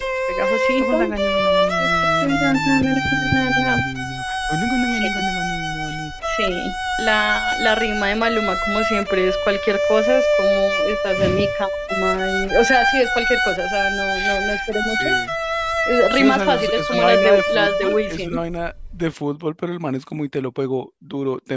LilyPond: \new Staff \with { instrumentName = "violin" } { \time 4/4 \tempo 4 = 106 c''2 d''4 e''4 | f''8 a''8 g''2 fis''4~ | fis''2. e''8 fis''8~ | fis''2~ fis''8 e''4. |
d''1~ | d''4 e''8 fis''8 g''4 fis''4 | g''2 fis''4 e''4~ | e''4 d''2. | }